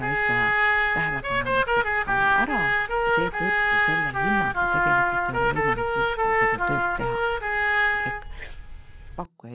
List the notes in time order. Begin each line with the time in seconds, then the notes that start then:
0.00 G#4
1.23 C#5
1.44 C5
1.66 A#4
1.84 G#4
2.06 G4
2.47 G#4
2.89 A#4
3.32 G#4
4.13 G4
4.54 F4
5.33 A#4
5.55 A4
5.76 A#4
6.17 A4
6.58 F4
6.99 A#4
7.41 G#4